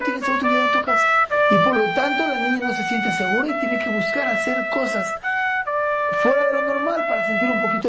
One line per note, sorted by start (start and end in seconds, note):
0.00 0.20 B4
0.21 0.42 C#5
0.42 0.86 D5
0.86 1.29 E5
1.30 1.72 D5
1.72 2.59 G5
2.60 3.47 F#5
3.47 5.21 E5
5.22 5.65 F#5
5.65 6.95 D5
6.95 7.82 E5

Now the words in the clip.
tienes autoridad en tu casa. Y por lo tanto la niña no se siente segura y tiene que buscar hacer cosas fuera de lo normal para sentir un poquito